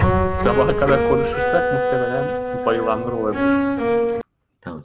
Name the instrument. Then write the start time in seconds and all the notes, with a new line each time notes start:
double bass
0.00 F#3
0.43 G#3
0.89 A#3
1.33 B3
3.33 C#4
3.78 A#3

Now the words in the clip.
sabaha kadar konuşursak muhtemelen bayılanlar olabilir. Tamam.